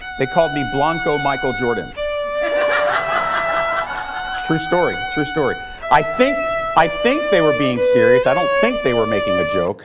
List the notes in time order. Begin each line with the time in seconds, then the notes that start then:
0.00 F#5
1.96 D5
2.92 E5
3.86 F#5
5.82 E5
6.77 D5
7.76 B4
8.24 C#5
8.70 D5